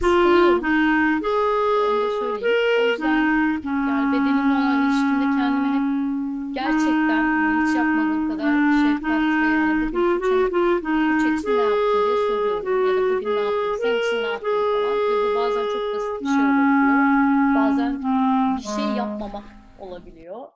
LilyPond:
\new Staff \with { instrumentName = "clarinet" } { \time 4/4 \tempo 4 = 100 f'4 dis'4 gis'2 | ais'4 dis'4 cis'2~ | cis'2. dis'4~ | dis'2 d'4 dis'4~ |
dis'8 f'8 fis'8 f'8 dis'4 gis'4~ | gis'4 fis'4 gis'4 ais'4 | gis'2. cis'4~ | cis'2 c'4 gis4 | }